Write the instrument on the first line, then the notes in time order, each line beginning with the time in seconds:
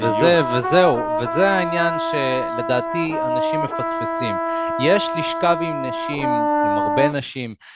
trombone
0.00 D#4
0.32 E4
0.62 F#4
0.94 D#4
1.24 E4
3.10 D#4
3.70 E4
6.20 D4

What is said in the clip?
וזה, וזהו, וזה העניין שלדעתי אנשים מפספסים. יש לשכב עם נשים, עם הרבה נשים,